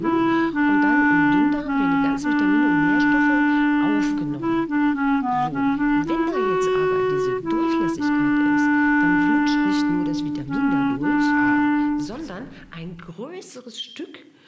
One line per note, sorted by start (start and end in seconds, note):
0.00 0.52 E4
0.52 1.62 D4
1.64 2.19 C#4
2.20 4.39 D4
4.39 4.66 E4
4.67 4.94 D4
4.94 5.21 C#4
5.21 5.49 B3
5.51 5.76 C#4
5.76 6.04 D4
6.05 6.30 E4
6.30 7.40 F#4
7.41 7.96 E4
7.96 10.44 D4
10.45 10.99 C#4
10.99 12.09 D4